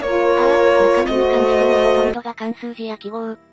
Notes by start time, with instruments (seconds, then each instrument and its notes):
0.00 cello A#3, saxophone F4, horn A#4, violin C#5
1.05 cello A3, saxophone F#4, horn C5, violin D#5